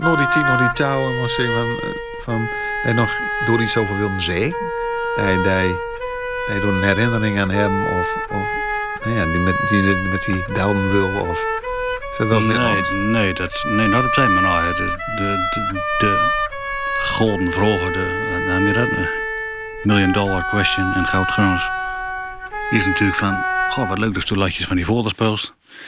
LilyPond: \new Staff \with { instrumentName = "oboe" } { \time 4/4 \tempo 4 = 80 f'4 ais'2 gis'4~ | gis'2 ais'2 | b'2 a'4 gis'4 | cis''2 b'4 a'8 b'8 |
cis''2 d''2 | e''4 d''4 cis''4 a'4~ | a'2~ a'8 g'8 fis'4~ | fis'2 gis'4 fis'4 | }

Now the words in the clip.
nog die tien, nog die touw en zeggen van, eh, van dat je nog door iets over willen zeggen, dat je er een herinnering aan hebben of, of nou ja, die met die met die down wil of is dat wel nee, nee, dat, nee, nou, dat zijn we nou. De, de, de, de golden vragen, de, eh, heb je dat? Million dollar question in Goudgrons, is natuurlijk van, goh, wat leuk dat je latjes van die post.